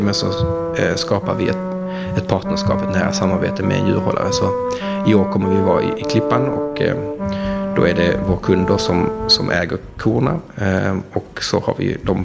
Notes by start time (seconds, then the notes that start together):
0.00 E3
1.19 F#3
2.43 G3
3.60 F#3
4.18 B3
4.78 G3
5.39 A3
5.98 D3
7.17 G3
8.42 A3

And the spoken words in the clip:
Men så eh, skapar vi ett, ett partnerskap, ett nära samarbete med en djurhållare. Så i år kommer vi vara i, i Klippan och eh, då är det vår kund som, som äger korna eh, och så har vi dem